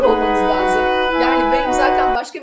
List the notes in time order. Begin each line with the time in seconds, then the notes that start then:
0.00 D#4 G#4 B4 F#5
0.53 F#4
1.07 E4 G#5
1.63 D#4 F#4 F#5